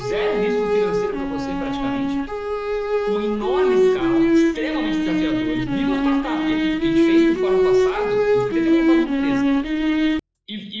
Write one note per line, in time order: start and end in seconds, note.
0.00 1.12 G#4
1.12 2.25 C#4
2.27 3.40 G#4
3.42 3.98 F#4
3.99 4.54 E4
4.54 5.67 D#4
5.67 6.23 C#4
6.24 6.80 D#4
6.80 7.35 E4
7.35 7.91 F#4
7.93 8.50 G#4
8.51 9.06 E4
9.06 9.63 C#4
9.63 10.19 D#4